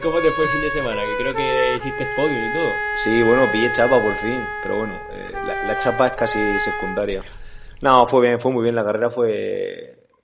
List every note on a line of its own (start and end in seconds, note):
0.00 0.88 C#5
0.90 1.34 B4
1.34 1.78 A4
1.79 5.32 G#4
5.32 6.16 G4
6.16 7.04 G#4